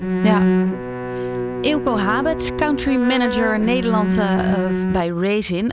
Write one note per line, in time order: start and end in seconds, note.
0.00 0.71 F#3
0.71 2.85 B2
2.85 3.57 B3
3.64 5.01 F#3